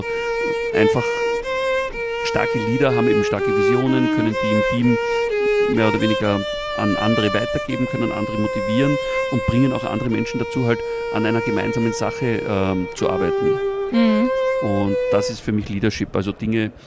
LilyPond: \new Staff \with { instrumentName = "violin" } { \time 4/4 \tempo 4 = 125 ais'4. a'8 ais'4 c''4 | ais'2 gis'4 g'4 | dis'4 c''4 ais'4 gis'4 | ais'8 c''8 d''2. |
c''1~ | c''4 ais'2.~ | ais'2. g'4~ | g'4 c''2 b'4 | }